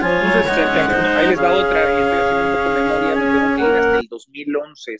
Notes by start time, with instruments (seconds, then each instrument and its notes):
0.00 bassoon F3, cello F4, clarinet C#5 G#5
0.23 bassoon F#3
0.46 bassoon G#3, cello D#4, clarinet F#5
0.67 cello C#4
0.89 cello D#4, clarinet C5
1.34 bassoon C#3, cello C#4, clarinet G#4 F5
3.14 bassoon C#4, clarinet G#5
3.57 bassoon A#3, clarinet A#4 F#5